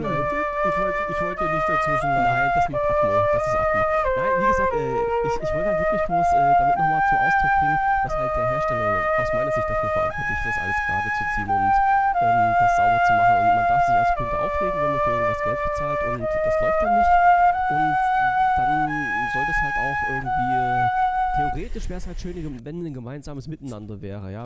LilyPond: \new Staff \with { instrumentName = "flute" } { \time 4/4 \tempo 4 = 89 d''2 dis''4 f''4 | d''4 dis''4 c''4 ais'4 | dis''4 f''4 g''2 | dis''2. gis''4~ |
gis''4 g''4 f''2~ | f''4 d''2. | dis''4 f''4 fis''2 | gis''2 fis''2 | }